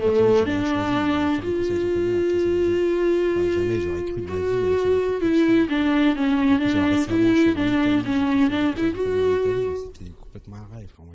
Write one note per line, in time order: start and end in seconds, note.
0.00 0.46 A3
0.46 1.40 D4
1.42 4.26 F4
4.28 5.21 F#4
5.21 5.68 E4
5.69 6.16 D4
6.16 6.59 C#4
6.59 7.06 D4
7.10 7.56 E4
7.56 8.03 D4
8.05 8.50 C#4
8.50 8.74 D4
8.77 8.94 E4
8.94 9.88 F#4